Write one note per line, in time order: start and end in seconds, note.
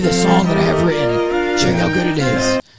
0.00 0.43 F3
0.00 0.44 C4
0.00 0.43 A4
0.00 0.44 F5
0.43 0.65 G3
0.43 0.86 G4
0.43 2.18 A#4
0.43 0.87 D#5
0.65 0.87 A3
0.86 1.30 A#3
0.86 1.73 F4
0.86 1.10 D5
1.10 1.31 D#5
1.30 1.74 D4
1.30 1.72 F5
1.72 1.93 D#4
1.72 2.18 D#4
1.72 2.16 G5
1.93 2.15 D4
2.18 2.60 C4
2.18 2.60 F4
2.18 2.60 C5
2.18 2.39 F5
2.39 2.60 D#5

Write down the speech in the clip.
this song that I have written. Show you how good it is.